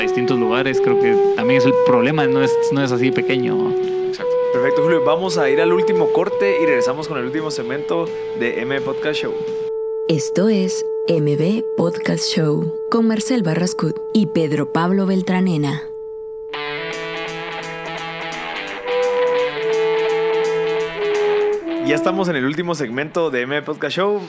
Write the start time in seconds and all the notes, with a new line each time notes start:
0.00 F#4
0.70 G4
1.38 B4
2.09 A#4
2.80 F#4
4.18 B4
5.23 A4
6.27 B4
6.99 A4
18.82 B4
19.53 A4
20.95 G#4
21.61 E4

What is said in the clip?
distintos lugares. Creo que también es el problema, no es, no es así pequeño. Exacto. Perfecto, Julio. Vamos a ir al último corte y regresamos con el último segmento de M Podcast Show. Esto es MB Podcast Show con Marcel Barrascut y Pedro Pablo Beltranena. Ya estamos en el último segmento de M Podcast Show.